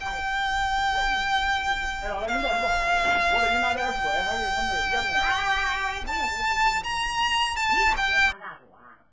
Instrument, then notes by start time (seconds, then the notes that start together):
violin
0.00 G5
2.27 F5
3.76 G5
6.07 A5
6.83 A#5
7.56 A5
7.96 G5